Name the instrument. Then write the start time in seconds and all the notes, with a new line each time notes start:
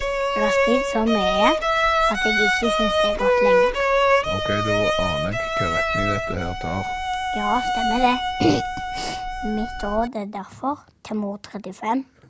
violin
0.00 C#5
1.06 D#5
1.61 E5
2.14 F#5
2.62 D#5
3.19 B4
3.74 C#5
4.23 D#5
5.32 E5
6.36 F#5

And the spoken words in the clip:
Jeg har spist så mye at jeg ikke syns det er godt lenger. OK, da aner jeg hva retning dette her tar. Ja, stemmer det. Mitt råd er derfor til mor 35